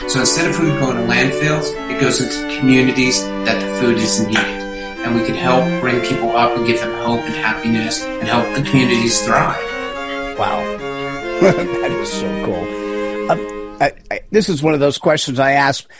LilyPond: <<
  \new Staff \with { instrumentName = "violin" } { \time 4/4 \tempo 4 = 139 b'4. cis''8 d''2 | e''4 fis''2 d''4~ | d''2 g''2~ | g''8 a''8 g''8 f''4 d''4.~ |
d''8 g''2~ g''8 gis''4 | ais''4 gis''4 fis''4 f''4 | dis''4 f''2 cis''4 | dis''4 c''2. | }
  \new Staff \with { instrumentName = "violin" } { \time 4/4 fis'4 g'4 a'2~ | a'2. b'4~ | b'2.~ b'8 c''8~ | c''2~ c''8 ais'4.~ |
ais'2~ ais'8 c''4. | cis''4 c''4 cis''2 | c''4 cis''4 c''4 ais'4~ | ais'4 gis'2. | }
  \new Staff \with { instrumentName = "viola" } { \time 4/4 d'4. e'8 fis'2 | cis'4 d'2.~ | d'2.~ d'8 e'8~ | e'8 f'8 e'8 f'2~ f'8~ |
f'8 dis'2.~ dis'8~ | dis'2 ais'4 gis'4~ | gis'2 f'2 | dis'1 | }
  \new Staff \with { instrumentName = "cello" } { \time 4/4 b8 a8 g4 fis4 d4 | a4 d'4 d4 g4~ | g2.~ g8 c'8~ | c'8 f4 a4 ais4 ais,8~ |
ais,8 dis4 dis'8 d'8 c'8 ais8 gis8 | g4 gis4 ais8 c'8 cis'4 | gis4 cis4 a4 ais8 gis8 | g4 gis2. | }
>>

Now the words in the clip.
So instead of food going to landfills, it goes into communities that the food is needed. And we can help bring people up and give them hope and happiness and help the communities thrive. Wow. that is so cool. Um, I, I, this is one of those questions I ask,